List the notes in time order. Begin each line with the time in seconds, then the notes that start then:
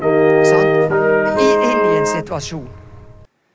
0.00 D#3 A#3 G4 D#5
0.88 G3 D#4 A#4
1.34 G#3 G#4 C5